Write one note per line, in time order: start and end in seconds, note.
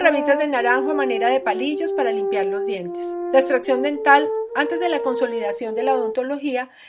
0.00 0.55 D4
0.57 1.41 G4
1.41 1.69 F#4
1.69 2.79 G4
2.79 3.63 F4
3.63 3.91 G4
3.93 4.49 A4
4.49 5.61 A#4
5.63 6.16 A4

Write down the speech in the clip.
ramitas de naranjo a manera de palillos para limpiar los dientes. La extracción dental antes de la consolidación de la odontología